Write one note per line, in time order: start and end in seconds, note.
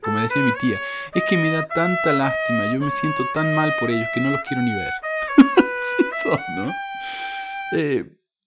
0.02 0.29 A4
0.29 0.54 B4
0.54 1.10 C#5
1.12 1.68 D#5
1.69 2.22 E5
2.22 2.77 D#5
2.80 3.35 C#5
3.35 3.89 D#5
3.89 4.44 E5
4.45 5.01 F#5
5.02 5.28 D#5
5.28 5.56 C#5
5.56 6.11 B4
6.11 6.38 E5
6.38 6.65 F#5
6.67 7.78 G5